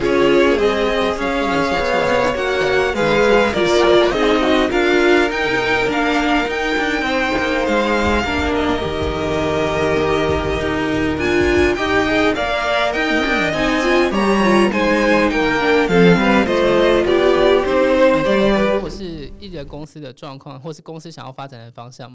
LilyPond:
<<
  \new Staff \with { instrumentName = "violin" } { \time 4/4 \tempo 4 = 102 cis''4 dis''4 f''2 | fis''4 f''4 d''4 dis''4 | f''4 g''4 f''4 g''4~ | g''4 f''4. dis''4.~ |
dis''2. gis''4 | g''4 f''4 g''4 gis''4 | ais''4 gis''4 g''4 f''4 | dis''4 d''4 c''4 d''4 | }
  \new Staff \with { instrumentName = "violin" } { \time 4/4 gis'2 cis''2~ | cis''4 b'4 ais'4 gis'8 fis'8 | ais'1 | c''2 ais'2~ |
ais'1 | dis''4 d''4 dis''2 | cis''4 c''4 ais'4 a'8 b'8 | c''4 g'4. c''4 b'8 | }
  \new Staff \with { instrumentName = "viola" } { \time 4/4 f'4 gis'2. | fis'4 gis'4 f'4 dis'4 | f'4 dis'4 d'4 dis'4~ | dis'2 d'4 g'4~ |
g'2. f'4 | g'8 gis'8 ais'2 dis'8 f'8 | g'8 f'8 dis'4. d'8 c'4 | f'2 dis'4 g'4 | }
  \new Staff \with { instrumentName = "cello" } { \time 4/4 cis'4 c'4 cis'4 b4 | ais4 gis4 ais4 c'4 | d'4 dis'4 ais4 dis'8 d'8 | c'8 ais8 gis4 ais4 dis4~ |
dis2 dis'4 d'4 | dis'4 ais4 dis'8 d'8 c'4 | g4 gis4 ais4 f8 g8 | a4 b4 c'4 g4 | }
>>